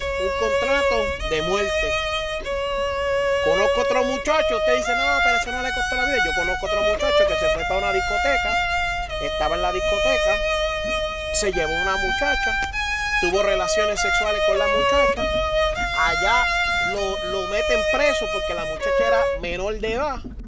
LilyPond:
\new Staff \with { instrumentName = "violin" } { \time 4/4 \tempo 4 = 99 cis''2 dis''2 | cis''2. dis''4 | f''4 fis''2 dis''8 d''8 | dis''8 f''2~ f''8 dis''4~ |
dis''2. g''4~ | g''4 gis''4 dis''4 f''8 dis''8 | cis''4 dis''4 f''2 | dis''2. cis''4 | }